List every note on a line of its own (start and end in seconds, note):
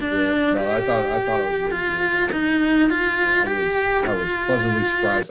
0.00 0.56 D4
0.56 1.71 G4
1.71 2.29 F4
2.31 2.90 D#4
2.90 3.46 F4
3.46 4.04 G4
4.06 5.23 F4